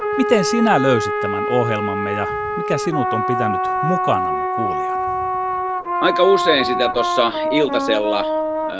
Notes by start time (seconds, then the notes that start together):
0.00 G#4
2.91 F#4
5.84 F4
6.57 F#4
6.96 F4
7.32 D#4
7.65 C#4
8.02 D#4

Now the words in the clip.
Miten sinä löysit tämän ohjelmamme ja mikä sinut on pitänyt mukanamme kuulijana? Aika usein sitä tuossa iltasella äh,